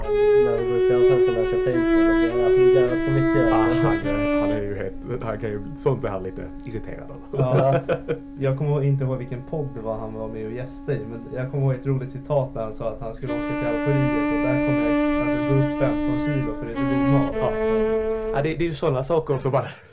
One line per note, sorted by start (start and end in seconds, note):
0.03 0.57 G#4
0.57 1.72 F#4
1.72 2.30 E4
2.30 2.88 F#4
2.89 4.03 E4
4.03 4.60 D4
4.60 13.25 C#4
13.26 16.73 D4
16.74 17.31 C#4
17.31 18.47 A3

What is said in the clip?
där- när de går upp till Allsvenskan när de kör paintball och det har jag aldrig garvat så mycket. Ja, Alltså. han, eh, han är ju helt, han kan ju, sånt blir han lite irriterad över. Ja, jag kommer inte ihåg vilken podd det var han var med och gästade i. Men jag kommer ihåg ett roligt citat där han sa att han skulle åka till Algeriet och där kommer jag alltså gå upp 15 kilo för det är så god mat. Ja. Ja, det, det är ju sådana saker som man...